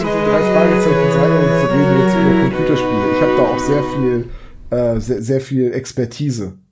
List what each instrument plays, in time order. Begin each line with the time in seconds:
0.00 cello G#3, viola G#4, violin B4 D#5
0.41 cello F#3
0.84 cello E3, violin C#5
1.68 cello F#3, viola F#4, violin A#4
2.13 viola E4
2.51 cello B2, viola D#4, violin F#4 B4